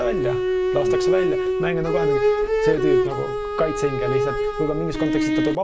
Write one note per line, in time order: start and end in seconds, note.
0.00 1.84 F#4
1.84 2.46 G#4
2.47 2.76 A4
2.76 3.07 F#4
3.10 4.94 G#4
4.94 5.55 D#4